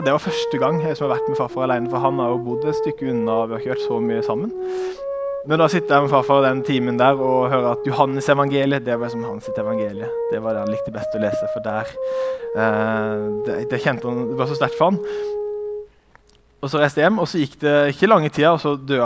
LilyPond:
\new Staff \with { instrumentName = "horn" } { \time 4/4 \tempo 4 = 121 c''8 ais'4. a'4 f'4~ | f'4 a'4 ais'4 gis'4~ | gis'4 fis'4 cis''4 gis'4~ | gis'1~ |
gis'2 ais'4 c''4 | ais'4 cis''4 dis''4. cis''8 | c''4 ais'4 gis'2 | ais'2 gis'2 | }